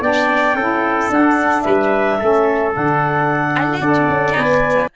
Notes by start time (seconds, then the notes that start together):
0.00 B3 D4 D5 G5
0.54 C#4 E4 A4
1.09 D4 F#5
1.61 G3 B4 E5
2.18 A3 C#4 A4
2.72 D3 D4 F#5
3.80 D4 A4 D5
4.08 C#4
4.34 B3 B4 G#5